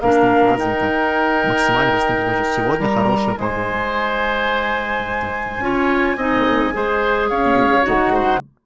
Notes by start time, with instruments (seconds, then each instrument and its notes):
0.00 bassoon A#3, clarinet D4, oboe A#4, flute F5
0.56 bassoon D#4, clarinet D#4, flute G5
2.79 bassoon G3, flute A#5
3.37 bassoon G#3, oboe C5, flute G#5
5.58 bassoon C#4, clarinet F4, oboe C#5
6.16 bassoon C4, clarinet D#4, oboe D#5
6.73 bassoon G#3, clarinet G#4, oboe C5
7.29 bassoon C#4, oboe C#5, flute F5
7.82 bassoon D#4, clarinet F#4, flute F#5
8.13 oboe C5